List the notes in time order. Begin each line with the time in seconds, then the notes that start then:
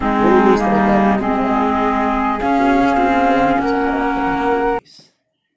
0.00 G#3 C4 D#4 G#4
0.58 G3 A#3
1.19 G#3 C4 G#4 D#5
2.40 C#4 F5
2.96 C4
3.58 A#3 A#4 F#5